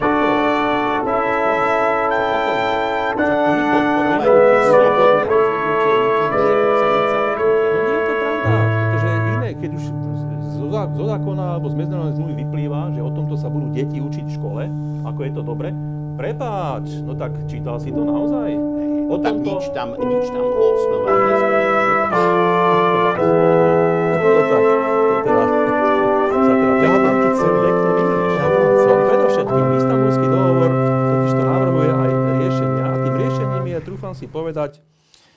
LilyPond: <<
  \new Staff \with { instrumentName = "trumpet" } { \time 4/4 \tempo 4 = 57 d''4 e''4 g''4 fis''4 | e''8 d''8 cis''4 d''4 cis''4~ | cis''4 fis''2.~ | fis''1~ |
fis''1 | e''4 d''4 e''2 | d''4 e''4 d''2 | e''1 | }
  \new Staff \with { instrumentName = "horn" } { \time 4/4 a'1 | b'4 a'4 b'4 a'4~ | a'1~ | a'1~ |
a'2. b'4~ | b'4 a'4 gis'4 a'4~ | a'8 g'4. a'4 g'4~ | g'1 | }
  \new Staff \with { instrumentName = "trombone" } { \time 4/4 fis'4 e'2 d'4 | b4 e'2.~ | e'4 d'2.~ | d'1~ |
d'1 | e'4 f'4 b4 c'4 | d'4 c'2 b4 | c'1 | }
  \new Staff \with { instrumentName = "tuba" } { \time 4/4 d'4 cis'2 d'4 | gis4 a4 gis4 a4 | a,4 d2.~ | d1~ |
d4 d'4. cis'8 b8 a8 | g4 f4 e4 a4 | b4 c'4 f4 g4 | c1 | }
>>